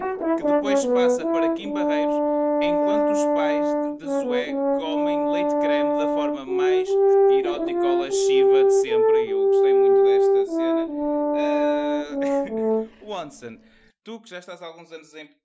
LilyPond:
\new Staff \with { instrumentName = "horn" } { \time 4/4 \tempo 4 = 149 fis'8 e'8 d'8 cis'8 b4 e'4 | d'1~ | d'2 cis'8 b8 cis'4 | d'1 |
fis'4 g'4. f'16 e'16 f'4 | g'2 a'4 g'4~ | g'2 e'4 d'4~ | d'2 cis'4 a4 | }